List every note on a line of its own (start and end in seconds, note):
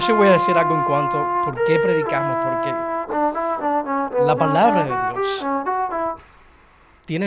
0.00 1.54 F4
1.56 2.05 A#4
2.05 3.08 E4
3.11 3.34 D4
3.34 3.59 E4
3.60 3.84 D4
3.84 4.10 C#4
4.10 4.36 B3
4.36 4.62 C#4
4.62 4.88 D4
4.88 5.14 F#4
5.15 5.40 G4
5.40 5.65 C#4
5.65 5.90 F#4
5.90 6.16 E4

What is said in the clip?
sí voy a decir algo en cuanto por qué predicamos, porque la palabra de Dios tiene